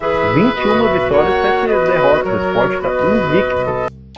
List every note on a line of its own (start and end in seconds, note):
0.00 0.55 E3
0.00 0.57 G#4
0.00 1.12 B4
0.00 0.55 E5
0.55 1.11 B3
0.55 3.88 F#4
0.55 0.83 D#5
0.83 1.11 E5
1.12 1.68 A#3
1.12 1.68 C#5
1.12 1.66 F#5
1.66 2.24 B3
1.66 2.24 B4
1.66 2.23 D#5
2.24 2.79 F#3
2.24 2.80 A#4
2.24 2.82 C#5
2.79 3.88 B3
2.79 3.65 B4
2.79 3.88 D#5
3.65 3.88 A4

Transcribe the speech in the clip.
21 vitórias, 7 derrotas. O esporte tá invicto.